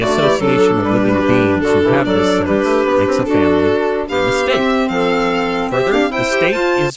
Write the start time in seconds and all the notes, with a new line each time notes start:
0.00 D3 A3 F#4 D5
0.20 E3 G4
0.39 F#3 D4 A4
0.83 G3 B4
1.01 G4
1.12 F#4
1.20 G2 G4
1.60 D3 F#4 A4
1.82 E3 G4
2.05 F#3 A4 D5
2.44 G3 G4 B4
2.63 A3
2.85 B3
3.06 C4
3.24 D4 F#4 A4
4.08 B3 G4 F5
4.45 C4 E5
4.88 F3 A4 F5
5.70 C4 G4 E5
5.91 D4 F5
6.10 E4 C5 G5
6.29 G4
6.51 F4 A5